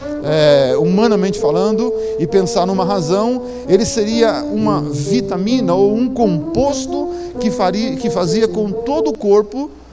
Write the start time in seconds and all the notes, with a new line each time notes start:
0.00 D4
0.26 C#4
0.45 B3
0.67 A3
0.91 G#3
1.37 A3
2.28 A#3
2.75 B3
3.64 C#4
4.11 D4
4.59 D3
5.04 G3
5.48 C4
6.20 D4
6.41 E4
6.65 C4
6.87 F4
7.34 B3
7.80 C4
8.00 A#3
8.25 A3
8.46 F3
8.71 A#3
8.94 A3